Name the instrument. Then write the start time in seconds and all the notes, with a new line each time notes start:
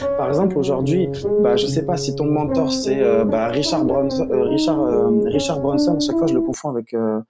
tuba
0.00 C#4
0.41 F#3
0.80 C#3
1.23 G#3
1.64 C#3
2.48 C4
2.83 G#3
3.27 C#4
3.64 D#4
3.88 C#4
4.08 C4
4.28 G#3
4.47 D#4
4.90 G#3
5.32 C#4
5.71 D4
6.10 E4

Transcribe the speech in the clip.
Par exemple, aujourd'hui, bah, je sais pas si si ton mentor c'est euh, bah, Richard Bronson, euh, Richard euh, Richard Bronson, à chaque fois je le confonds avec